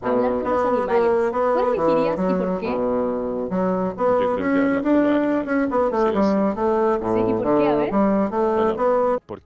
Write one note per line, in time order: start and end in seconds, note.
0.02 0.44 B2
0.44 0.88 B3
0.88 1.32 A#3
1.32 1.76 B3
1.76 2.16 E3
2.16 2.60 F#3
2.63 3.50 B2
3.50 3.93 F#3
3.97 4.38 B3
4.38 4.82 C#4
4.83 5.45 D4
5.45 5.67 C#4
5.70 5.90 B3
5.90 6.12 A3
6.13 6.55 G3
6.55 6.99 A3
7.00 7.43 A2
7.43 7.86 D3
7.91 8.30 G3
8.30 8.74 A3
8.76 9.18 B3